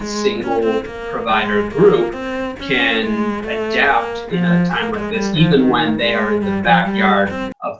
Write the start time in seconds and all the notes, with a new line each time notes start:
0.00 G#3
0.42 C#4
0.62 C4
0.85 A#3
1.30 G#3
1.71 A#3
2.12 C4
2.59 C#4
3.02 G#3
3.43 A3
3.84 A#3
4.31 F3
4.72 A#3
4.95 G#3
5.14 G3
5.38 F3
5.56 D#3
6.00 G#3
6.42 G3
6.66 F3
6.84 G3
7.30 C4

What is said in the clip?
single provider group can adapt in a time like this, even when they are in the backyard of